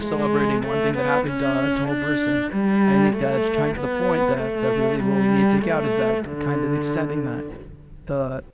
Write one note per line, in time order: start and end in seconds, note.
0.00 0.62 G#3
0.63 0.94 A3
0.94 1.25 B3
1.27 1.88 C#4
1.88 2.50 D4
2.52 3.12 G3
3.12 3.75 A3
3.76 4.38 B3
4.38 4.99 A3
4.99 5.61 G3
5.61 6.24 A3
6.24 7.49 D3